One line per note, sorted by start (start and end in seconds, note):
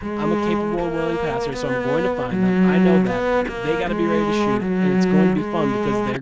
0.02 0.79 G#3
0.79 1.53 A#3
1.53 2.30 B3
2.31 3.07 F#3
3.07 3.45 B3
3.48 3.86 A#3
3.87 4.60 G#3
4.60 5.37 F#3
5.37 6.14 G#3